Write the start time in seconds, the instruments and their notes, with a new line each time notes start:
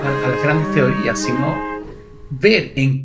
0.00 double bass G#3, flute D#4, cello G#4, trumpet C5
0.61 double bass G3, cello D#4, trumpet C#5
1.21 double bass G#3, flute G#4, trumpet C5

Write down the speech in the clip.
a, las grandes teorías, sino ver en